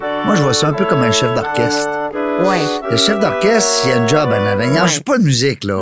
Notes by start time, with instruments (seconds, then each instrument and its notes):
0.00 bassoon D3, trombone F#4, clarinet A4 D5
0.71 bassoon A3, trombone E4, clarinet C#5
1.39 bassoon D3, trombone D4, clarinet F#5
2.10 bassoon D4, trombone E4, clarinet G#4 B4
2.48 trombone F#4
2.80 bassoon C#4, trombone G4, clarinet A#4 E5
3.17 bassoon B3, clarinet B4
3.52 bassoon A#3, trombone F#4, clarinet C#5
4.21 bassoon B3, clarinet B4 D5
4.57 trombone E4, clarinet A#4 C#5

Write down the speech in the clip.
moi, je vois ça un peu comme un chef d'orchestre. Ouais. Le chef d'orchestre, il a un job en avant. Il Ouais. n'en pas de musique, là.